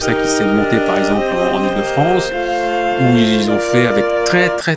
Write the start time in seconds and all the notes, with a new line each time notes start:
0.00 D#4 G4 A#4 D#5
0.58 D4
1.15 C4 C5
1.72 A#3
2.30 A3 F4 F5
3.46 A#3 A#4 D5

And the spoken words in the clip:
ça qui s'est montée par exemple en, en Ile-de-France, où ils ont fait avec très très